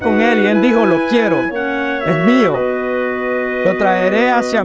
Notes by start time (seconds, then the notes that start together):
0.00 D#4 F#4 B4 F#5
0.50 E4 G#5
1.48 A#3 C#4 C#5 F#5
2.00 F#4 E5
2.52 B3 B4 D#5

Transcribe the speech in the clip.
con Él y Él dijo, lo quiero es mío. Lo traeré hacia